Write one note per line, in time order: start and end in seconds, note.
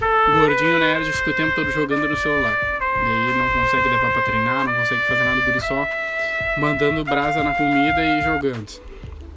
0.01 0.47 A4
0.47 0.94 B4
0.94 1.87 C5
1.90 2.80 D5
2.80 4.66 C5
4.66 5.60 D5
5.61 7.02 E5
7.06 8.41 F5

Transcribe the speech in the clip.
gordinho nerd que fica o tempo todo jogando no celular. Daí não consegue levar para treinar, não consegue fazer nada, o guri só mandando brasa na comida e jogando.